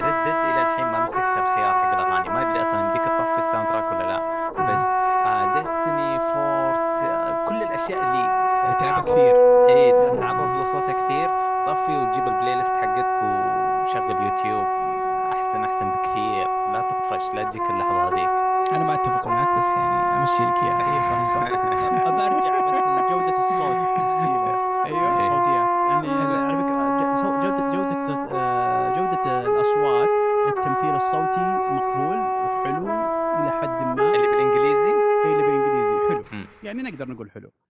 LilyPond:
\new Staff \with { instrumentName = "trombone" } { \time 4/4 \tempo 4 = 53 e'4 fis'4 e'2 | fis'4 e'2 fis'4 | b4 fis'2.~ | fis'2.~ fis'8 f'8 |
fis'4 f'2 fis'4~ | fis'2 f'4 cis'4~ | cis'4 fis'4 gis'4 fis'4~ | fis'4 e'4 gis'2 | }